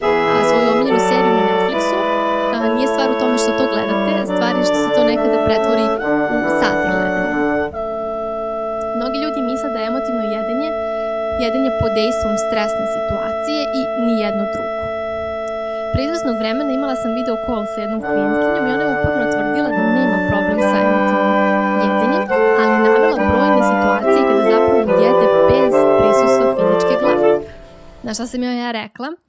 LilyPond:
<<
  \new Staff \with { instrumentName = "clarinet" } { \time 4/4 \tempo 4 = 70 e''4 d''2 cis''4~ | cis''4 d''4 e''4 fis''4~ | fis''4 e''2.~ | e''1~ |
e''1~ | e''4 fis''2 a''4 | g''2 fis''4 g''8 f''8 | e''4 d''4 e''4 d''4 | }
  \new Staff \with { instrumentName = "saxophone" } { \time 4/4 gis'4 a'4 b'4 a'4~ | a'1~ | a'1~ | a'1~ |
a'1~ | a'1 | b'2 c''4 b'4 | g'8 a'8 b'4 c''4. b'16 a'16 | }
  \new Staff \with { instrumentName = "horn" } { \time 4/4 b4 fis'4 e'2~ | e'4 d'4. cis'8 d'4~ | d'4 cis'2.~ | cis'1~ |
cis'1~ | cis'4 d'2.~ | d'2 a'4 d'4 | e'8 f'8 g'2 a'8 f'8 | }
  \new Staff \with { instrumentName = "bassoon" } { \time 4/4 e4 fis4 gis4 a4~ | a8 g8 fis8 d8 a4 d8 e8 | fis8 d8 a2.~ | a1~ |
a1~ | a4 d2 fis4 | g2 a4 g4 | c'4 f8 e8 d8 c8 f8 d8 | }
>>